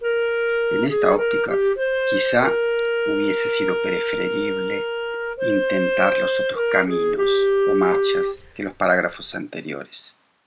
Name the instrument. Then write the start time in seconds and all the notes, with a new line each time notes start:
clarinet
0.00 A#4
0.88 G#4
1.17 A#4
1.48 G4
1.75 C5
2.41 A#4
5.37 C5
6.55 A#4
6.87 G#4
7.16 G4